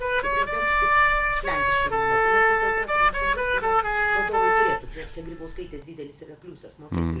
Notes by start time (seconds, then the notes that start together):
0.00 B4
0.22 C#5
0.45 D5
1.43 C#5
1.90 A4
2.87 D5
3.13 C#5
3.36 B4
3.62 A4
3.83 G#4
4.32 A4